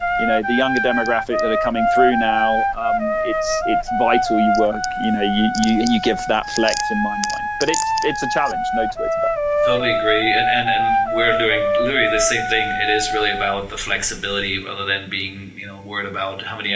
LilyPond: \new Staff \with { instrumentName = "flute" } { \time 4/4 \tempo 4 = 141 f''4 g''2 dis''4 | f''4 g''4. f''8 dis''4~ | dis''8 f''8 fis''4 f''4 fis''4~ | fis''2. gis''4~ |
gis''2 a''4 gis''4 | fis''4 e''4 d''4 e''4 | fis''4 g''4 e''4 d''4 | e''4 fis''2. | }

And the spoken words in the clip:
you know the younger demographic that are coming through now um, it's it's vital you work you know you, you you give that flex in my mind. But it's it's a challenge no two ways about it. Totally agree. And, and and we're doing literally the same thing. It is really about the flexibility rather than being you know worried about how many